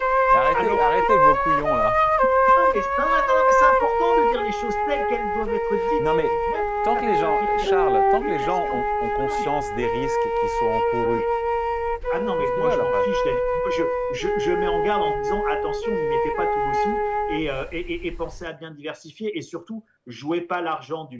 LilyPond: \new Staff \with { instrumentName = "flute" } { \time 4/4 \tempo 4 = 110 c''4 ais'4 c''8 cis''8 dis''4 | c''4 cis''4 c''4 ais'4 | gis'2 ais'2 | gis'2 g'4 gis'4~ |
gis'2 ais'2~ | ais'2 b'2~ | b'2 gis'2~ | gis'4 ais'4 gis'2 | }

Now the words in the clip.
Arrêtez, arrêtez avec vos couillons là. Non mais, non, non, mais c'est important de dire les choses telles qu'elles doivent être dites. Non mais tant que les gens, Charles, tant que les gens ont, ont conscience des risques qui sont encourus, ah non, mais moi, je m'en fiche, David. Moi, je, je, je, mets en garde en disant attention, n'y mettez pas tous vos sous et, euh, et, et, pensez à bien diversifier et surtout, jouez pas l'argent du